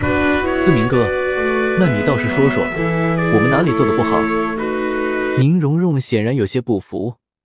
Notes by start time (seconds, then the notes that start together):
0.00 B3 D4 F#4 B4
0.41 E4 C#5
0.88 F#4 B4 D5
1.37 A3
1.81 G#3 B3 E5
2.27 F#3
2.71 E3 E4 A4
3.16 G#4 D5
3.63 A3 A4 C#5
4.56 D#4 F#4 B4